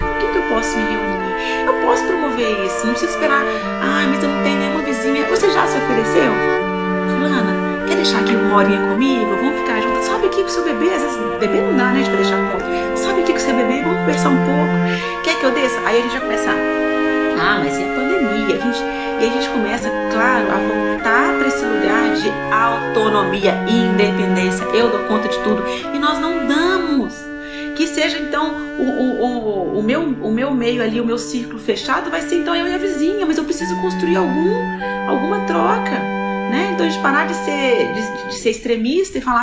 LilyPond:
<<
  \new Staff \with { instrumentName = "trumpet" } { \time 4/4 \tempo 4 = 50 d''4 a'4 d''4 e''4~ | e''8 d''2 ais'4 c''8~ | c''8 d''4 e''4 f''4.~ | f''8 cis''4 dis''4 f''4 g''8~ |
g''8 gis''4 f''8 fis''8 gis''4 fis''8~ | fis''8 d''4 e''4 fis''4.~ | fis''1 | a''4 g''2. | }
  \new Staff \with { instrumentName = "saxophone" } { \time 4/4 a'2 d''2 | cis''8 a'2 g'4 f'8~ | f'4. g'4 f'4 a'8~ | a'8 ais'4 gis'2 ais'8~ |
ais'8 c''4 gis'4 cis''8 b'8 ais'8~ | ais'8 b'4 a'2~ a'8~ | a'1~ | a'4 b'2. | }
  \new Staff \with { instrumentName = "cello" } { \time 4/4 f'4 e'4 f'4 ais'4 | a'8 g'8 fis'8 d'2 c'8~ | c'8 ais2 c'4 f'8~ | f'4. dis'4 cis'4.~ |
cis'8 dis'4 cis'8 dis'8 f'4 fis'8~ | fis'4. e'4 d'4.~ | d'1~ | d'1 | }
  \new Staff \with { instrumentName = "cello" } { \time 4/4 d'4 c'4 ais8 a8 g4 | a8 d4 fis4 g4 a8~ | a8 ais4 g4 a4 f8~ | f8 ais4 c'4 cis'4 ais8~ |
ais8 gis4 cis'4 cis4 fis8~ | fis8 b4 cis'4 d'4.~ | d'8 d2 d'4. | fis4 g2. | }
>>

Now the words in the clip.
Com quem que eu posso me reunir? Eu posso promover isso, não preciso esperar. Ah, mas eu não tenho nenhuma vizinha. Você já se ofereceu? Fulana, quer deixar aqui uma horinha comigo? Vamos ficar juntas? Sobe aqui com o seu bebê. Às vezes, bebê não dá, né, de deixar com outro. Sobe aqui com o seu bebê, vamos conversar um pouco. Quer que eu desça? Aí a gente vai começar. Ah, mas e a pandemia? A gente, e a gente começa, claro, a voltar para esse lugar de autonomia independência. Eu dou conta de tudo. E nós não damos. Que seja então o, o, o, meu, o meu meio ali, o meu círculo fechado, vai ser então eu e a vizinha, mas eu preciso construir algum, alguma troca. Né? Então a gente parar de ser, de, de ser extremista e falar